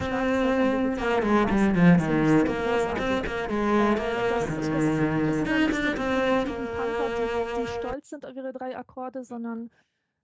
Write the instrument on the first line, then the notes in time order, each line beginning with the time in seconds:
cello
0.00 C4
0.98 A#3
1.22 G#3
1.50 G3
1.74 F3
1.98 D#3
2.46 A#3
2.98 C4
3.26 A#3
3.49 G#3
3.97 A#3
4.48 D#3
5.45 D#4
5.71 D4
5.96 C4
6.46 A#3